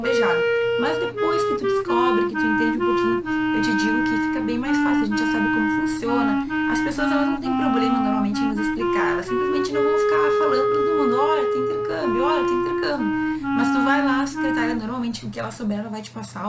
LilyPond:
\new Staff \with { instrumentName = "clarinet" } { \time 4/4 \tempo 4 = 130 ais'2~ ais'8 gis'4 g'8 | f'4 dis'4 f'4 dis'4~ | dis'2 d'4 dis'4~ | dis'4 cis'4 dis'4 cis'4 |
c'2 cis'8 dis'8 f'4 | fis'4 gis'2.~ | gis'2 f'2 | dis'4 cis'2 dis'4 | }